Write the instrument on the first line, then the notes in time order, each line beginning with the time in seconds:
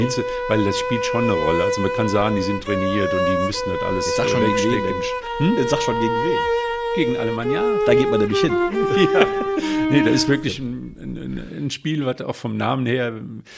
violin
0.00 B4
2.65 C#5
3.53 B4
5.21 A#4
7.42 G#4
8.30 G4
8.49 F4
8.73 G4
9.59 D#4